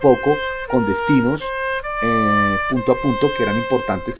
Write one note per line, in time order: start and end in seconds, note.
0.00 0.68 C5
0.68 1.38 A#4
1.40 1.83 C5
1.83 2.75 D5
2.75 4.14 C5